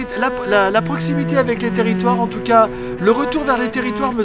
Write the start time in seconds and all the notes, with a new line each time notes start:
0.00 B3
0.75 E3
1.53 F#3
2.25 B2
2.98 B3
3.36 A3
3.73 G#3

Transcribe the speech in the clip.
la, la- la proximité avec les territoires, en tout cas, le retour vers les territoires me